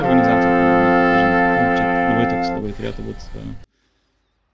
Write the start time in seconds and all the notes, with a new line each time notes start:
0.00 F3 C4 A4 F5